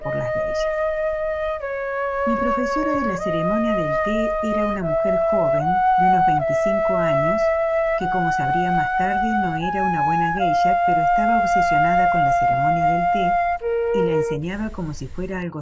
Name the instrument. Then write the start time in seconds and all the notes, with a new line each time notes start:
flute
0.00 D#5
1.60 C#5
3.17 D#5
4.81 E5
5.59 F#5
6.39 E5
7.99 F#5
9.59 G#5
10.39 F5
13.60 A#4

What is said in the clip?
por las geishas. Mi profesora de la ceremonia del té era una mujer joven, de unos 25 años, que como sabría más tarde no era una buena geisha, pero estaba obsesionada con la ceremonia del té y la enseñaba como si fuera algo